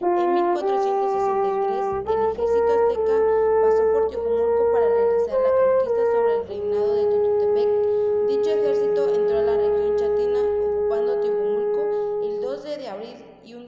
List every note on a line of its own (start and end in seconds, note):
0.01 0.60 F4
0.60 2.05 G4
2.05 2.34 A4
2.38 2.94 A#4
2.94 4.12 A4
4.13 5.30 A#4
5.30 5.86 C5
5.86 6.44 A#4
6.49 12.64 G#4